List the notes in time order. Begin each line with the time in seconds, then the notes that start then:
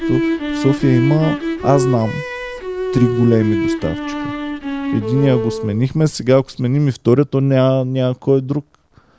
0.00 E4
0.39 D4
0.81 E4
1.20 D4
1.40 E4
1.59 F#4
2.00 B4
2.61 F#4
3.39 E4
3.80 D4
4.61 C#4
5.01 A3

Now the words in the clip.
То в София има, аз знам, три големи доставчика. Единия го сменихме, сега ако сменим и втория, то няма, няма кой друг.